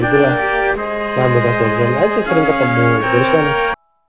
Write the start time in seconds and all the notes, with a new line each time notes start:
0.00 A#3 D4 D5 G5
0.38 G4
0.73 G#3 G#4 C5 D#5
2.25 C#4 C#5 F5
3.01 C4 A#4 G5
3.39 A#3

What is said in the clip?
itulah. Yang ambil kelas gratisan aja sering ketemu. Terus kan